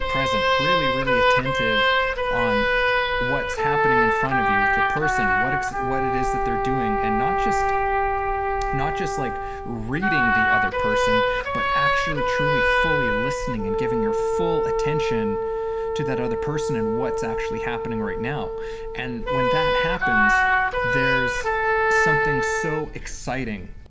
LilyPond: \new Staff \with { instrumentName = "oboe" } { \time 4/4 \tempo 4 = 84 c''4. b'8 c''4 b'4~ | b'4 a'4 g'4 fis'4 | g'1~ | g'2 fis'4 b'4 |
cis''4 b'2 a'4~ | a'1~ | a'2. b'4 | fis'4 b'4 a'2 | }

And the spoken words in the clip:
present, really, really attentive on what's happening in front of you with the person, what ex- what it is that they're doing, and not just not just like reading the other person, but actually truly fully listening and giving your full attention to that other person and what's actually happening right now. And when that happens, there's something so exciting